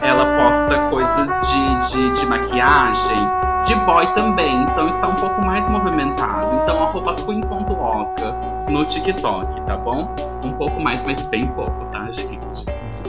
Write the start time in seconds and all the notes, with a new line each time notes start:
0.01 D4
0.98 E4
1.27 F#4
1.93 G4
2.50 F#4
6.32 D#4
6.95 F#4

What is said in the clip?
ela posta coisas de, de, de maquiagem, de boy também, então está um pouco mais movimentado. Então, arroba queen.oca no TikTok, tá bom? Um pouco mais, mas bem pouco, tá, gente? Muito